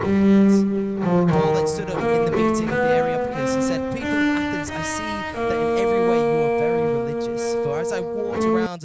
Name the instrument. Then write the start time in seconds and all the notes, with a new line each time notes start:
double bass
0.02 G3
1.03 F3
1.30 D#3
1.99 A#3
2.35 A3
2.70 B3
3.33 C4
4.01 D4
4.68 D#4
5.34 A#3
8.35 A3